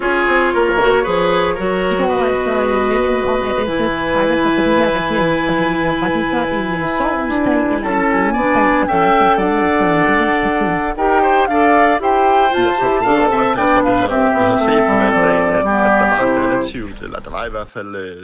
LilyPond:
<<
  \new Staff \with { instrumentName = "flute" } { \time 4/4 \tempo 4 = 115 cis''1 | dis''2. gis''4~ | gis''1~ | gis''2. a''8 gis''8~ |
gis''4 g''4 fis''2~ | fis''4 g''4 f''4 g''4 | a''2 g''8 f''8 e''4~ | e''4 d''2 c''4 | }
  \new Staff \with { instrumentName = "oboe" } { \time 4/4 gis'4 ais'4 b'4 ais'4 | b'1~ | b'1~ | b'2. a'4 |
d''4 e''4 d''2~ | d''4 ais'8 c''8 d''4 c''4~ | c''4 f''8 e''8 d''8 b'8 g'4 | a'2 g'2 | }
  \new Staff \with { instrumentName = "clarinet" } { \time 4/4 f'4. fis'8 gis'4 fis'4~ | fis'2. e'4~ | e'1~ | e'1 |
d'4 a'2.~ | a'4 g'4 a'4 g'4 | f'8 g'8 a'4 d'4 c'4~ | c'2 b4 e'4 | }
  \new Staff \with { instrumentName = "bassoon" } { \time 4/4 cis'8 c'8 ais4 f4 fis4 | b,2. e4~ | e1~ | e4 e'4 d'4 cis'4 |
b4 cis'4 d'2~ | d'4 dis'4 d'4 e'4 | f'8 e'8 d'8 c'8 b4 c'8 b8 | a8 g8 f4 g4 c4 | }
>>